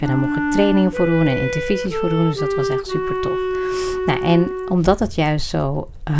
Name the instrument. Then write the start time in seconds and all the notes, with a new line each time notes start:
clarinet
0.00 D4
0.92 B4
1.89 A4
2.35 G4
2.86 F#4